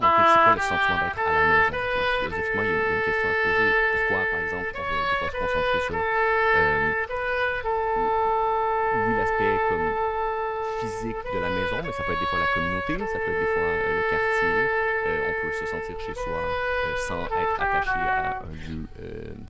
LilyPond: \new Staff \with { instrumentName = "oboe" } { \time 4/4 \tempo 4 = 104 e'4 g'4 a'4 b'4 | a'1~ | a'16 cis''4 b'4 a'4.~ a'16~ | a'16 b'4 a'2~ a'8.~ |
a'2.~ a'8 b'8~ | b'8 cis''2 a'4.~ | a'1 | b'2 a'8 g'8 fis'4 | }